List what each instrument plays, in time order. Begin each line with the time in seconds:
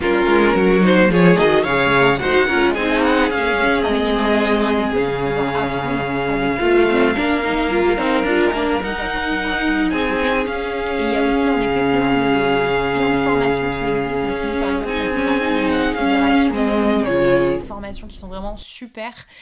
0.00 cello A#3, viola C#4, violin F4 A#4
0.26 cello G#3
0.54 cello F#3, violin F#4
0.81 viola D#4, violin C5
1.08 cello F3, viola F4, violin G#4 C#5
1.37 cello D#3, viola F#4, violin D#5
1.63 cello C#3, viola G#4, violin C#5 F5
2.18 cello D#4, viola F#4, violin C5 F#5
2.46 cello C#4, viola F4, violin A#4
2.74 cello C4, viola D#4, violin G#4 G#5
3.02 violin F#5
3.30 cello C#4, viola C#4, violin F5
3.82 cello G#3, viola C4, violin D#5
4.91 cello C#3, viola C#4, violin F5
6.59 cello A3, viola F4, violin F4
6.89 viola C4
7.14 cello A#3, viola D4, violin A#4
7.43 viola D#4
7.70 viola F4
7.97 cello C4, viola D#4
8.23 cello D4, viola F4
8.52 cello A#3, viola D4
8.82 cello D#4, viola D#4, violin F#5
9.90 cello C4, violin G#4 G#5
10.44 viola C#4, cello C#4, violin F5
11.56 cello C#3
14.28 cello C#4
14.84 cello C4, viola D#4, violin G#5
15.13 viola C#4
15.40 viola D#4
15.71 violin F#5
15.94 cello C#4, viola C#4, violin F5
16.51 cello G#3, viola C4, violin D#5
17.04 cello C#3, viola F4, violin C#5